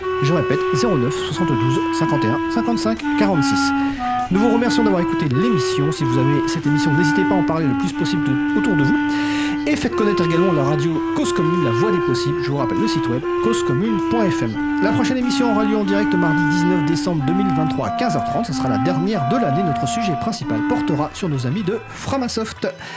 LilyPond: \new Staff \with { instrumentName = "clarinet" } { \time 4/4 \tempo 4 = 91 fis'2 e'2~ | e'8 d'8 cis'4 b8 cis'8 d'8 e'8 | fis'4 e'4 d'4. cis'8 | d'2. f'4~ |
f'8 e'8 f'2 e'4 | f'4 e'4 d'4 cis'4 | d'2 c'4 ais4 | c'4 ais2 d'4 | }